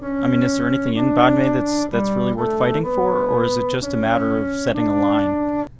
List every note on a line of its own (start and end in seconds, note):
0.00 0.94 C#4
0.94 1.89 D4
1.91 2.35 G3
2.35 2.82 A3
2.82 3.77 B3
3.81 4.73 C#4
4.73 5.67 D4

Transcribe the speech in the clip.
I mean, is there anything in Badme that's that's really worth fighting for, or is it just a matter of setting a line?